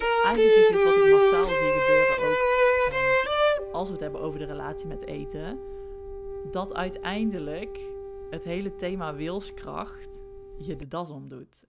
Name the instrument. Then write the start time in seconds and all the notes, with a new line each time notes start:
violin
0.00 A#4
0.36 A4
0.72 G4
1.48 C5
2.18 B4
2.91 C5
3.26 D5
3.58 G4